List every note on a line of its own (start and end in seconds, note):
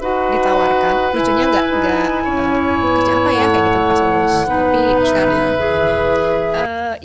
0.00 1.11 D#4
0.00 1.12 F#4
0.00 2.22 B4
0.00 1.13 F#5
1.12 4.46 E4
1.12 1.69 E4
1.12 3.32 G#5
1.69 2.25 D#4
2.24 2.79 C#4
2.24 4.46 C#5
2.79 3.34 B3
3.32 4.46 A3
3.32 4.99 F#5
4.46 5.57 B3
4.46 5.57 D#4
4.46 6.66 B4
5.01 6.66 E5
5.58 6.66 E3
5.58 6.66 G#4